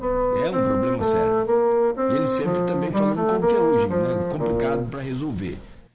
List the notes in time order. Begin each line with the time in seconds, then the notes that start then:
0.00 B3
0.51 C4
0.99 A3
1.46 A#3
1.96 C4
2.43 F3
2.92 G3
3.15 A3
3.40 A#3
3.88 F3
4.37 A#2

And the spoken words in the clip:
é um problema sério. E ele sempre também falando como ferrugem, né? complicado para resolver.